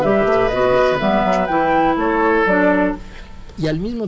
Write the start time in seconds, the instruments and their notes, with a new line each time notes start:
0.00 bassoon G3, clarinet G4, oboe B4, flute E5
0.25 bassoon A3
0.48 bassoon B3, clarinet F#4, flute D#5
0.98 bassoon G3, clarinet B3, flute E5
1.24 bassoon F#3
1.46 bassoon E3, clarinet E4, flute G5
1.96 bassoon A3, oboe A4, flute C#5
2.45 bassoon F#3, clarinet D4, flute D5